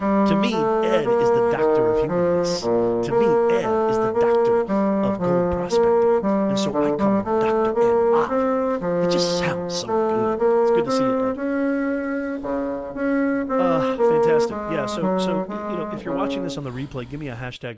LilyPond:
\new Staff \with { instrumentName = "bassoon" } { \time 4/4 \tempo 4 = 116 g4 a4 ais4 dis4 | f4 ais,4 ais4 a4 | ais4 g4 f4 ais4 | g4 d8 g8 a4 ais4 |
c'4 f2 a4 | ais4 c'4 cis'2 | cis4 cis'4 c'4 ais4 | gis4 fis4 gis4 cis4 | }